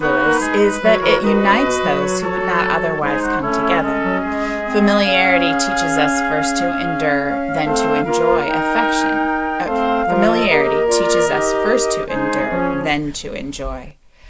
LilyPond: <<
  \new Staff \with { instrumentName = "flute" } { \time 4/4 \tempo 4 = 149 b'2 cis''4 dis''4~ | dis''4 cis''2~ cis''8 c''8~ | c''8 cis''4 dis''2~ dis''8~ | dis''8 f''2.~ f''8~ |
f''1~ | f''4 g''2. | f''4. dis''4. d''4 | dis''2 c''4 cis''4 | }
  \new Staff \with { instrumentName = "oboe" } { \time 4/4 fis'4 gis'8 b'4 ais'8 b'4~ | b'4. a'2 gis'8 | fis'8 e'4 a'4 gis'4.~ | gis'1~ |
gis'2. c''4 | ais'1 | c''4 ais'8 a'8 ais'2~ | ais'2 gis'2 | }
  \new Staff \with { instrumentName = "clarinet" } { \time 4/4 dis'2 fis'2~ | fis'2.~ fis'8 dis'8~ | dis'8 cis'2. c'8~ | c'8 cis'2.~ cis'8~ |
cis'2. c'4 | f'4 dis'2. | c'4 f'4 g'4 f'4 | g'2 dis'4 cis'4 | }
  \new Staff \with { instrumentName = "bassoon" } { \time 4/4 b8 ais8 gis4 fis8 e8 dis8 cis8 | b,8 fis2. gis8~ | gis8 a4 gis8 fis8 gis4.~ | gis8 cis2.~ cis8~ |
cis2 cis'4 a4 | ais4 dis'2. | a4 f4 ais2 | dis2 gis4 f4 | }
>>